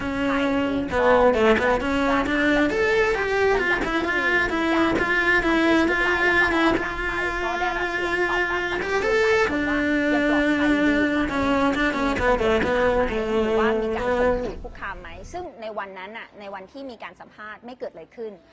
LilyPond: \new Staff \with { instrumentName = "cello" } { \time 4/4 \tempo 4 = 133 cis'2 b4 a8 b8 | cis'4 d'4 a'4 g'4 | f'8 e'8 f'4 e'4 f'4 | e'4 f'4. e'8 f'4~ |
f'2.~ f'8 g'8 | a'4 d'2.~ | d'4 cis'4 d'8 cis'8 b8 a8 | b4 a2 b4 | }